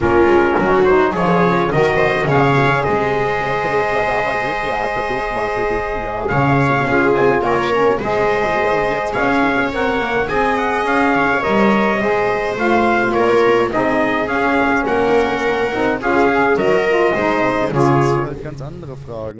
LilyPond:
<<
  \new Staff \with { instrumentName = "trumpet" } { \time 4/4 \tempo 4 = 105 ais'4. c''8 cis''4 dis''4 | f''4 dis''2.~ | dis''2. f''4~ | f''8 gis''8 cis''4 dis''2 |
f''4 fis''4 gis''8 fis''8 f''4 | dis''2 f''4 cis''4 | dis''4 f''4 fis''2 | f''4 dis''2 cis''4 | }
  \new Staff \with { instrumentName = "viola" } { \time 4/4 f'4 fis'4 gis'4 ais'8 c''8 | cis''4 c''2.~ | c''2. cis''4 | gis'4 ais'4 c''2 |
cis''2 dis''4. cis''8~ | cis''4 c''2 ais'4 | gis'2 ais'2 | gis'4 ais'4 c''4 gis'4 | }
  \new Staff \with { instrumentName = "saxophone" } { \time 4/4 cis'4. dis'8 f'4 fis'4 | gis'1~ | gis'1 | f'4. cis'8 gis'2~ |
gis'4 ais'4 gis'2 | ais'4 gis'4 f'2 | dis'4 cis'2~ cis'8 dis'8 | f'8 gis'8 fis'8 f'8 dis'4 f'4 | }
  \new Staff \with { instrumentName = "double bass" } { \time 4/4 ais8 gis8 fis4 f4 dis4 | cis4 gis2.~ | gis2. cis4 | cis'8 c'8 ais4 gis2 |
cis'4 c'8 ais8 c'4 cis'4 | g4 gis4 a4 ais4 | c'4 cis'4 ais4. c'8 | cis'4 fis4 gis4 cis4 | }
>>